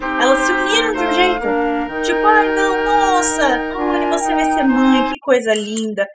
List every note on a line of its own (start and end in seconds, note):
0.00 0.69 C4
0.00 1.39 D#4
0.00 0.93 G4
0.00 0.90 C5
0.70 0.93 A#3
0.93 1.39 A3
0.93 1.40 C5
0.93 1.88 F5
1.39 1.86 A#3
1.39 1.90 D4
1.39 4.68 A#4
1.87 3.28 D#3
1.87 3.76 D#4
1.87 3.76 G5
3.29 3.76 D#4
3.76 4.22 D4
3.76 4.21 F4
3.76 4.20 G#5
4.20 5.15 D#4
4.20 4.69 D#4
4.20 4.67 G5
4.68 5.14 C5
4.68 5.15 G#5
4.74 5.15 C4